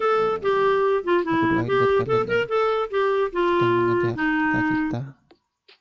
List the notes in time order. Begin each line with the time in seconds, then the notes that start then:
0.00 A4
0.42 G4
1.03 F4
1.24 E4
1.66 G4
2.05 A4
2.27 A#4
2.48 A4
2.90 G4
3.32 F4
4.14 D#4